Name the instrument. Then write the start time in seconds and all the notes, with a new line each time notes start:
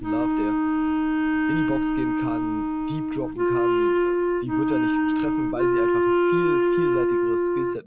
clarinet
0.00 D#4
3.35 F4
4.44 D#4
5.55 F4